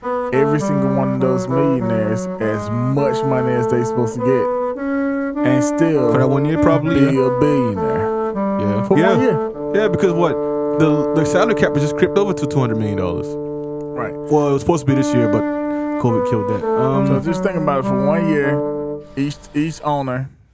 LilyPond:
\new Staff \with { instrumentName = "bassoon" } { \time 4/4 \tempo 4 = 101 b8 a8 g4 fis8 e8 fis4 | gis4 a2 b4 | cis'4 d'4 d4 d'8 cis'8 | b4 a4 g4 a4 |
d1~ | d1~ | d4 d'2 b4 | a8 g8 fis4 g4 d4 | }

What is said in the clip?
every single one of those millionaires as much money as they're supposed to get, and still for that one year, probably. be Yeah. a billionaire Yeah. for yeah. one year. Yeah, because what the the salary cap was just crept over to two hundred million dollars. Right. Well, it was supposed to be this year, but COVID killed that. Um, So just think about it. For one year, each each owner